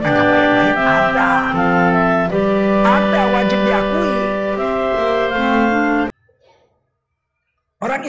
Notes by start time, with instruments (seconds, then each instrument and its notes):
0.00 double bass B3, clarinet D4 D5, oboe G4
0.75 double bass C4, clarinet C4 E5
1.15 clarinet F5
1.34 clarinet G5
1.53 double bass F3, oboe A4, clarinet F5
1.92 clarinet E5
2.30 double bass G3, clarinet G4 D5, oboe B4
4.55 double bass C4, oboe C5, clarinet E5
4.97 double bass A#3
5.29 double bass A3, clarinet C4 F5
5.70 clarinet D4